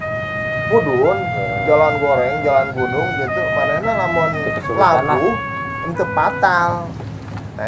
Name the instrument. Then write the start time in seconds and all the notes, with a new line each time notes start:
trumpet
0.00 D#5
1.03 F5
2.76 F#5
3.27 D#5
3.82 E5
4.33 D#5
4.62 C#5
5.94 B4